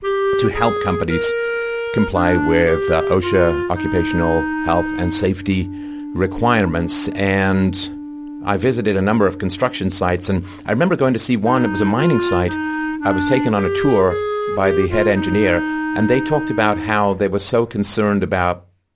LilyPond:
\new Staff \with { instrumentName = "clarinet" } { \time 4/4 \tempo 4 = 113 g'4 gis'4 ais'2 | d'4 g'4 f'4 dis'4~ | dis'2 d'2~ | d'1~ |
d'1~ | d'4. dis'4 f'4 dis'8~ | dis'8 d'4 g'4 gis'4 g'8 | f'8 dis'2.~ dis'8 | }